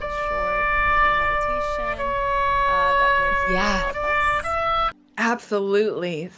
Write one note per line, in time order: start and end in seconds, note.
0.00 1.97 D5
1.97 3.93 C#5
3.93 4.43 D5
4.43 4.92 E5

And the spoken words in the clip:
a short, maybe meditation uh, that would really yes. help us. Absolutely.